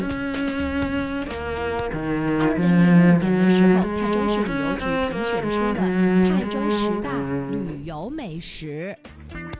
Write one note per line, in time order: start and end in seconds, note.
0.00 1.26 C#4
1.26 1.90 A#3
1.92 2.56 D#3
2.56 3.20 F3
3.21 3.82 F#3
3.82 4.46 G#3
4.47 4.78 C#4
4.79 5.11 C4
5.11 5.42 A#3
5.42 5.74 G#3
5.77 6.41 F#3
6.43 7.02 G#3
7.02 7.66 C#3